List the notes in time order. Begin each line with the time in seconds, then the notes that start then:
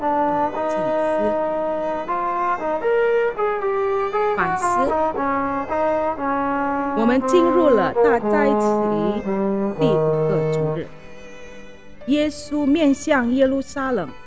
0.00 D4
0.55 D#4
2.07 F4
2.59 D#4
2.81 A#4
3.37 G#4
3.60 G4
4.12 G#4
4.38 F#4
4.61 F4
4.89 D#4
5.16 C#4
5.68 D#4
6.16 C#4
7.19 C4
7.93 A#3
8.22 G#3
9.23 G3
9.77 D#3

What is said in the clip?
大祭司。反思：我们进入了大灾期第五个主日，耶稣面向耶路撒冷